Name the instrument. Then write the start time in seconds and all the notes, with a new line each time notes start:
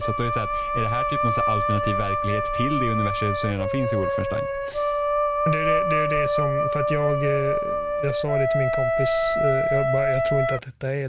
flute
0.00 D5
3.56 C#5
4.73 D5
8.26 E5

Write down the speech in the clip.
Så att då är det så här att, är det här typ någon så alternativ verklighet till det universum som redan finns i Wolfenstein? Det är det, det, är det som, för att jag, eh, jag sa det till min kompis, eh, jag, bara, jag tror inte att detta är